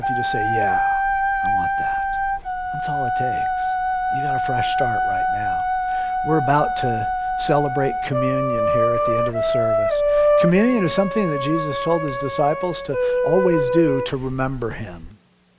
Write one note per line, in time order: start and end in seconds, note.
0.00 2.40 G5
2.42 8.11 F#5
8.11 9.31 D5
9.32 9.90 E5
9.90 10.50 D5
10.54 12.91 C#5
12.91 14.11 B4